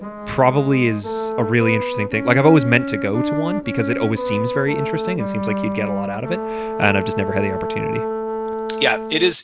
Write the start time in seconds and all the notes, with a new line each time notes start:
0.00 G#3
1.03 A3
1.57 B3
2.09 C#4
3.11 D4
3.63 C#4
4.14 B3
4.65 A3
5.16 G3
6.22 A3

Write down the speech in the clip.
probably is a really interesting thing. Like I've always meant to go to one because it always seems very interesting and seems like you'd get a lot out of it. And I've just never had the opportunity yeah, it is.